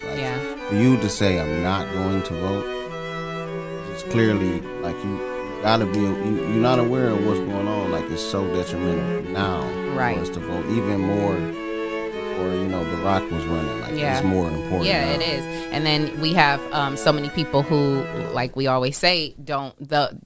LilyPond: <<
  \new Staff \with { instrumentName = "violin" } { \time 4/4 \tempo 4 = 104 fis''4 g''4 fis''4 e''4 | dis''4 e''4 cis''2 | b'2. cis''4 | a'4 b'4 cis''2 |
a'2 b'2 | cis''4 dis''4 e''4 fis''4~ | fis''4 gis''2.~ | gis''4 fis''4. e''4. | }
  \new Staff \with { instrumentName = "violin" } { \time 4/4 a'4 b'4 c''4 b'4~ | b'2. ais'4 | fis'2 g'2 | fis'4 e'4. fis'8 gis'4 |
fis'2 e'8 fis'8 gis'4 | a'2 b'4 cis''4 | b'1 | cis''2 b'2 | }
  \new Staff \with { instrumentName = "viola" } { \time 4/4 d'2 a'4 g'4 | fis'4 g'2 fis'8 e'8 | d'2. e'4 | cis'4 b4 a4 gis4 |
cis'2 b4 e'4~ | e'4 fis'4 e'2 | dis'4 e'2.~ | e'2 dis'4 gis'4 | }
  \new Staff \with { instrumentName = "cello" } { \time 4/4 d'8 cis'8 b8 a8 d8 fis8 g8 a8 | b4 e2 fis4 | b,4 b8 a8 g4 e4 | fis4 gis4 a4 f4 |
fis2 gis4 e4 | a4 gis8 fis8 gis4 a4 | b4 e2 e'8 dis'8 | cis'8 b8 a4 b4 e4 | }
>>